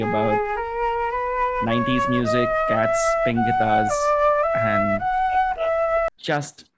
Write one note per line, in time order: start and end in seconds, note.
0.00 0.56 G#4
0.56 1.10 A#4
1.10 1.66 B4
1.66 2.22 C#5
2.23 2.76 D#5
2.76 3.32 E5
3.35 3.89 F#5
3.89 4.42 D5
4.42 4.98 E5
4.98 5.54 F#5
5.56 6.08 E5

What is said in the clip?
about 90s music, cats, pink guitars, and just